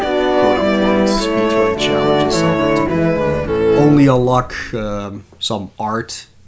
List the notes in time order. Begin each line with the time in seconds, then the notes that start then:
0.00 B3 D4 F#4 D5
0.57 G3 E4
0.64 B3
1.18 A3 C#5
1.75 D3 F#4 D5
2.30 E3 E4 C#5
2.57 D3
2.89 E3 G#3 B4
3.16 D2 D4
3.43 A2 E3 C#4 A4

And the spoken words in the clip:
quote unquote speedrun challenges of it to only unlock um, some art